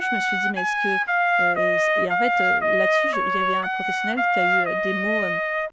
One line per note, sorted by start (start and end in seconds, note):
0.00 0.52 F#5
0.55 1.07 G#5
1.07 1.55 F5
1.55 2.07 D#5
2.09 2.61 F5
2.61 3.12 D#5
3.12 3.63 C#5
3.63 4.14 F#5
4.16 4.65 F5
4.65 5.69 D#5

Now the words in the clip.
Je me suis dit mais est-ce que et en fait là-dessus il y avait un professionnel qui a eu des mots